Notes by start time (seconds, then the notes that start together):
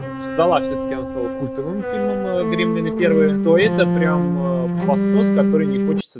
0.00 C4
1.79 B3
2.39 A3
2.99 G3
3.61 F3
4.80 G3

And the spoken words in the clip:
создала все-таки она стала культовым фильмом Гремлины первые, то это прям посос, который не хочется